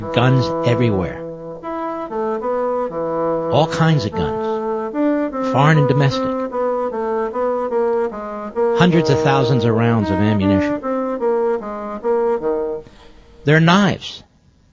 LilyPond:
\new Staff \with { instrumentName = "bassoon" } { \time 4/4 \tempo 4 = 150 e1 | e'4~ e'16 a8. b4~ b16 e8.~ | e2~ e16 a4.~ a16~ | a16 d'4 c'4 b4 c'8.~ |
c'16 b4 a4 b4 ais8.~ | ais16 gis4 ais4 dis4.~ dis16~ | dis4 dis'4 d'4 c'4 | ais4 gis4 ais4 dis4 | }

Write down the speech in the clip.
guns everywhere. All kinds of guns. Foreign and domestic hundreds of thousands of rounds of ammunition. There are knives,